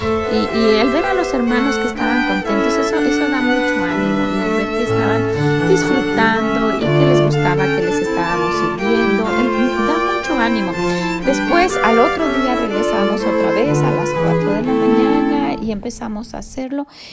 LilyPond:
<<
  \new Staff \with { instrumentName = "violin" } { \time 4/4 \tempo 4 = 123 e''2. fis''4 | g''4 e''4 fis''2 | e''2. fis''4~ | fis''4 e''4 d''4 f''8 g''8 |
a''2 g''4 f''8 g''8~ | g''2 a''4 g''4 | f''4 e''4 d''4 c''4 | b'2 a'2 | }
  \new Staff \with { instrumentName = "viola" } { \time 4/4 c''1 | b'4 a'2 b'4~ | b'4 a'2.~ | a'4. g'8 f'4 a'4~ |
a'4 d''4 g'4 c''4 | d''4 c''2 b'8 cis''8 | d''4 a'2.~ | a'4 gis'4 e'2 | }
  \new Staff \with { instrumentName = "clarinet" } { \time 4/4 a'4 g'2 a'4 | d'4 e'4 d'2~ | d'2 cis'4 d'4~ | d'4 cis'4 a4 d'8 cis'8 |
d'8 e'8 f'4 e'4 f'4~ | f'4 e'4 f'8 e'8 d'4 | g'4. e'8 f'4 e'4 | f'4 e'8 d'8 c'2 | }
  \new Staff \with { instrumentName = "double bass" } { \time 4/4 a8 b8 c'4 b4 a4 | b4 cis'4 d'4 b4 | g4 a4 a,4 d8 e8 | fis8 g8 a4 d2 |
d'8 c'8 ais8 a8 ais8 g8 a4 | ais4 c'4 f4 g8 a8 | b4 cis'4 d'8 g8 a4 | d4 e4 a2 | }
>>